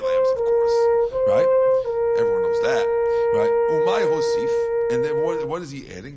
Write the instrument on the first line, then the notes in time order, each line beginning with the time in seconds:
horn
0.00 C5
0.36 A#4
1.11 C5
1.84 A#4